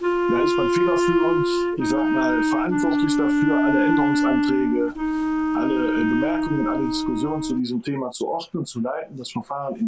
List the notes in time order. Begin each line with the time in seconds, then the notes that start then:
0.00 F4
1.77 D#4
2.67 D4
4.95 D#4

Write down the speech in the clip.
Da ist man federführend, ich sag mal, verantwortlich dafür, alle Änderungsanträge alle äh, Bemerkungen, alle Diskussionen zu diesem Thema zu ordnen, zu leiten, das Verfahren in